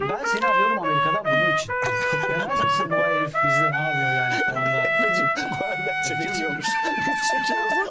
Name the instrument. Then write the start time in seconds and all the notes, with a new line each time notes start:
trumpet
0.00 G#4
0.22 A#4
0.40 C5
0.82 C#5
1.24 D#5
1.68 B4
2.48 C#5
2.89 D5
3.33 E5
3.71 F#5
4.54 E5
5.36 F#5
6.62 A5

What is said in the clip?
ben seni arıyorum Amerika'dan bunun için. Demez misin bu herif bizde ne yapıyor yani şu anda? Efe'cim Koenler çekemiyormuş. Biz çekiyoruz.